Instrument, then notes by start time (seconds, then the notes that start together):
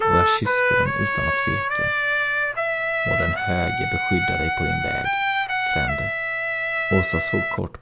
trumpet
0.00 A4
0.45 B4
0.85 C#5
1.69 D5
2.56 E5
3.36 F#5
5.04 G5
5.49 F#5
5.88 E5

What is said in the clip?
och jag kysste den utan att tveka. Må den höge beskydda dig på din väg, frände. Åsa såg kort